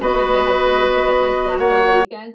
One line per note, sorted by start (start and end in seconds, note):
0.00 1.58 B3
0.00 2.05 F#4
0.00 1.57 B4
0.00 1.58 D#5
1.58 2.05 A#3
1.58 2.05 C#5
1.58 2.05 F#5